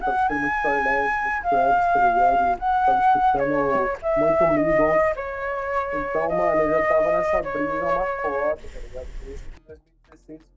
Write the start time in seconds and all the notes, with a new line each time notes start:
0.00 F#5
0.28 G#5
1.42 F5
2.59 F#5
3.39 C#5
4.02 E5
4.56 D#5
5.15 C#5
6.28 D#5
7.43 C#5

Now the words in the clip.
tava escutando muito Torlands, muito Travis, tá ligado? tava escutando muito Migos. Então, mano, eu já tava nessa brisa uma cota, tá ligado? Desde 2016.